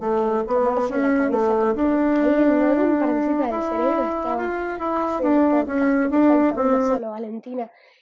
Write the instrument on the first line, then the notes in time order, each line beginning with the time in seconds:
bassoon
0.00 A3
0.47 B3
0.89 C#4
1.31 A3
1.74 D4
3.51 E4
4.37 F4
4.79 E4
5.22 D4
5.66 C#4
6.10 D4
6.55 C4